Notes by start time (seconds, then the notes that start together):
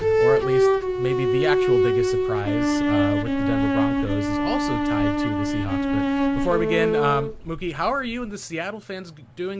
0.00 A4
0.41 G4
0.81 F#4
2.45 D4
3.25 C#4
4.07 D4
5.67 C#4
6.49 A3